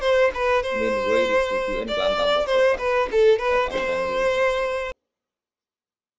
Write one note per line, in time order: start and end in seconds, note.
0.00 0.31 C5
0.34 0.62 B4
0.62 1.85 C5
1.88 2.46 D5
2.46 2.77 C5
2.78 3.09 B4
3.11 3.38 A4
3.38 3.69 B4
3.70 4.92 C5